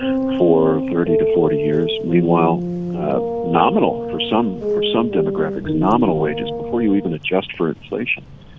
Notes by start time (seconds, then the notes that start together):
0.00 C4
1.05 A3
2.08 F3
3.09 A#3
4.59 G#3
5.10 G3
5.65 D#3
6.15 A#3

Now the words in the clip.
for 30 to 40 years. Meanwhile, uh, nominal for some for some demographics. Nominal wages before you even adjust for inflation